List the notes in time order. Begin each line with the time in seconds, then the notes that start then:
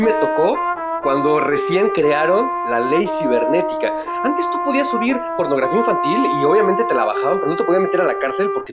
0.01 D#4
0.54 F4
0.76 E4
1.02 F4
1.50 G4
2.02 F4
3.04 D#4
4.06 F4
5.10 E4
5.60 F4
7.11 G4